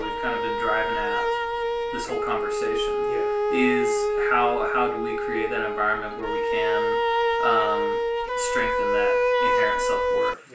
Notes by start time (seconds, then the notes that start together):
0.00 A#4
2.09 G#4
6.22 A#4
8.28 B4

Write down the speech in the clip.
we've kind of been driving at this whole conversation Yeah. is how how do we create that environment where we can um, strengthen that inherent self worth.